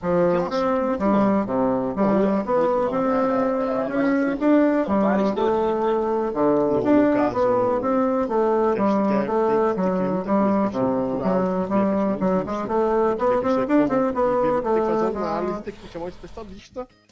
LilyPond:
\new Staff \with { instrumentName = "bassoon" } { \time 4/4 \tempo 4 = 123 f4 c'4 g4 c4 | g4 b4 c'2 | cis'4 d'4 g4 a4~ | a4 d4 d'4 b4 |
c'4 a4 g4 a4 | fis4 g4 c4 fis4 | g4 fis8 gis8 a4 b8 c'8 | d'8 c'8 b4 a4 gis4 | }